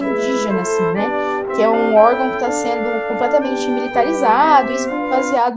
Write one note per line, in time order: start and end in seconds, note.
0.00 0.49 G#3
0.00 0.95 E4
0.00 0.50 B4
0.00 0.49 E5
0.49 0.97 A3
0.49 0.99 A4
0.49 0.95 C5
0.95 1.46 B3
0.95 1.44 D4
0.95 1.98 G4
0.95 1.44 D5
1.46 1.69 C4
1.46 1.96 C4
1.46 1.72 E5
1.69 1.94 D4
1.69 1.96 F5
1.95 2.45 C#4
1.95 2.44 E4
1.95 3.45 A4
1.95 2.44 G5
2.44 3.90 D4
2.44 3.40 D4
2.44 3.41 F5
3.40 3.89 B3
3.40 3.89 G4
3.40 4.39 G5
3.89 4.41 G3
3.89 4.91 G4
3.89 4.38 B4
4.39 4.89 C4
4.39 4.98 C5
4.39 4.87 E5
4.87 5.37 D4
4.87 5.37 F4
4.87 5.36 F5
4.98 5.35 B4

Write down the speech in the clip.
indígena, assim, né? Que é um órgão que está sendo completamente militarizado, esvaziado